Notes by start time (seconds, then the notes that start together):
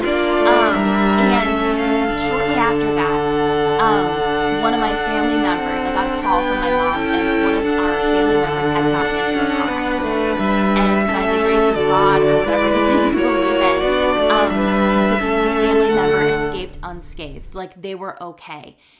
0.00 A#3 D4 F4 D5
0.38 A3
0.72 G3 A#4 E5
1.41 A3 C#4 A4
1.77 F5
2.08 D3 D4
2.78 F#5
4.86 D4
5.55 C4
6.22 B3 B4 G5
6.92 C#4 E4 A4
7.63 D4 F#5
8.30 D3
9.01 D4
9.34 C#4
9.66 B3 B4
10.01 A3
10.38 G3 E5
11.05 A3 C#4 A4
11.74 D3 F#4 D5
12.44 G#3 E4 B4
13.12 A#3 F#4 C#5
13.79 B3 D5
13.86 D4
14.17 A3
14.49 G3 B4 E5
15.19 A3 C#4 A4
15.88 D3 A3 F#5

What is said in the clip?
um, and shortly after that, um, one of my family members, I got a call from my mom, and one of our family members had gotten into a car accident. And by the grace of God, or whatever it is that you believe in, um, this this family member escaped unscathed. Like they were okay.